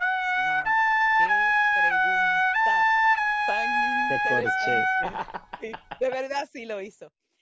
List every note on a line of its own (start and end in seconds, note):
0.00 0.63 F#5
0.65 1.27 A5
1.27 1.91 G#5
1.91 2.53 F#5
2.53 3.16 A5
3.16 4.42 G#5
4.44 5.07 F#5